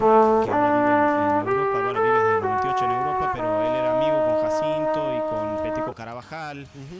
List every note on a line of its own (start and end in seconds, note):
0.00 0.47 A3
0.51 1.45 D4
1.45 1.94 G4
1.94 2.42 A4
2.42 3.37 F#4
3.37 5.91 D#4